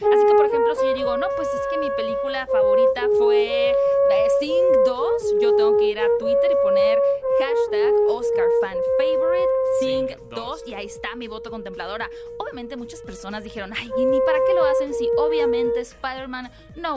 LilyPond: \new Staff \with { instrumentName = "horn" } { \time 4/4 \tempo 4 = 121 gis'4 ais'8 c''8 cis''2~ | cis''4 c''4 gis'4 cis''4~ | cis''4 c''4 ais'8 gis'4. | ais'8 cis''2 c''8 ais'8 gis'8~ |
gis'8 ais'4 c''2~ c''8~ | c''8 ais'2.~ ais'8~ | ais'1 | c''2 ais'2 | }